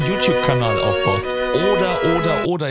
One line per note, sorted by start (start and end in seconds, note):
0.00 0.59 B3
0.00 1.85 F#4
0.00 0.62 B4
0.00 0.62 D#5
0.62 1.24 A#3
0.62 1.23 C#5
0.62 1.22 C#5
1.22 1.86 B3
1.22 2.45 B4
1.22 1.85 D#5
1.85 2.17 A#3
1.85 2.45 G#4
1.85 2.45 E5
2.18 2.45 G#3